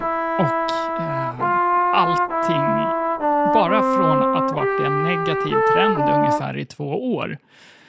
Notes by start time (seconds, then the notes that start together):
0.00 E4
1.40 F4
2.29 E4
3.20 D4
3.65 C4
4.58 G4
5.50 A4
5.96 D4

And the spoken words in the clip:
Och eh, allting, bara från att varit i en negativ trend ungefär i två år,